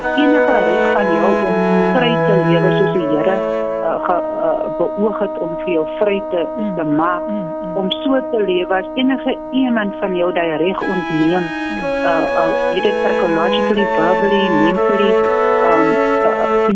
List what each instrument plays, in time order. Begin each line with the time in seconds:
0.00 cello B3, trombone D#4, horn B4, trumpet F#5
0.48 cello A3
0.97 cello G#3, trombone E4, trumpet G#5
1.45 cello F#3, horn A4
1.96 cello E3, horn B4
2.47 horn G#4
2.94 cello A3, horn C#5, trumpet F#5
3.91 cello B3, trombone D#4, horn B4
10.80 trombone E4, cello E4, trumpet G#5
11.28 cello D#4
11.80 cello C#4, horn C#5
12.28 cello B3
12.76 cello A3, horn B4
13.25 cello G#3
13.74 cello A3, horn C#5, trumpet A5
14.26 cello G#3
14.74 cello A3, trombone A4, trumpet E5
15.26 cello B3
15.72 cello C#4
16.21 cello A3